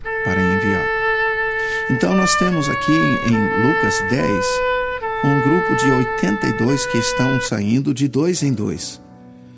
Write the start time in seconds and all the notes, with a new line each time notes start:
0.04 A4
2.09 D5
2.50 C#5
3.31 A4
4.17 B4
5.01 A4
6.67 B4